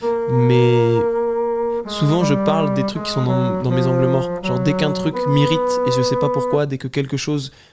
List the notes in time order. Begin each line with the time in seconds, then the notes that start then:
0.01 A#3
1.85 G#3
2.18 G3
2.94 G#3
3.26 F#3
3.68 F3
4.42 F#3
5.12 B3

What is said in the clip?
Mais souvent, je parle des trucs qui sont dans, mes angles morts. Genre, dès qu'un truc m'irrite et je sais pas pourquoi, dès que quelque chose,